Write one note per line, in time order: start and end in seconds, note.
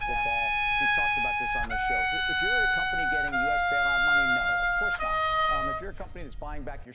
0.00 1.67 G#5
1.69 3.31 F#5
3.31 4.98 F5
4.98 5.81 D#5